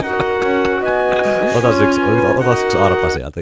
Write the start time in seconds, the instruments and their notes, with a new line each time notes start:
0.00 double bass D#4, clarinet F#4, horn A#4, trumpet F#5
0.41 double bass C#4
0.79 double bass B3, horn D#5, trumpet G#5
1.59 double bass C#4, clarinet F4, horn C#5
1.99 horn B4
2.39 double bass D#4, clarinet F#4, horn A#4, trumpet F#5